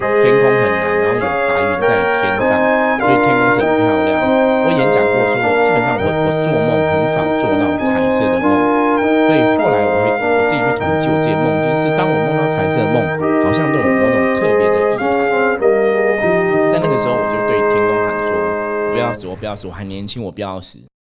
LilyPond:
<<
  \new Staff \with { instrumentName = "trumpet" } { \time 4/4 \tempo 4 = 100 dis''2 f''4 g''4 | gis''4 f''4 g''2 | f''2 g''2~ | g''4 gis''2 g''4 |
f''2 g''2~ | g''2 dis''2~ | dis''4 f''4 dis''2 | c''1 | }
  \new Staff \with { instrumentName = "horn" } { \time 4/4 c''2 cis''2 | c''4 ais'2 c''4~ | c''4 ais'2.~ | ais'4 c''4 ais'2 |
c''4 ais'2.~ | ais'2. c''4~ | c''4 gis'4 ais'8 gis'8 g'4 | gis'1 | }
  \new Staff \with { instrumentName = "trombone" } { \time 4/4 gis'2. ais'4 | dis'4 f'4 dis'2~ | dis'4 d'4 dis'2~ | dis'2 f'4 dis'4~ |
dis'4 d'4 dis'2~ | dis'2 g'2 | gis'4 cis'8 c'8 ais4 dis'4~ | dis'1 | }
  \new Staff \with { instrumentName = "tuba" } { \time 4/4 gis2 cis'4 ais4 | c'4 d'4 dis'4 c'4 | gis4 ais4 dis2 | dis'8 d'8 c'4 d'4 dis'4 |
gis4 ais4 dis2~ | dis2 dis'4 c'4 | gis4 cis'4 g4 f8 dis8 | gis1 | }
>>